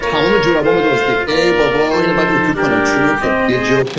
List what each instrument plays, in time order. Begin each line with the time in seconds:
0.00 tuba A#3, cello F4, oboe A#4, trumpet C#5
0.61 tuba A3, oboe C5, trumpet F5
1.26 tuba A#3, oboe A#4, trumpet D5
1.90 tuba F3, oboe A4, trumpet C5
2.26 cello D#4
2.53 tuba G3, cello D4, oboe G4, trumpet A#4
3.20 cello C4, tuba C4, trumpet D#5
3.51 cello G#4, oboe C5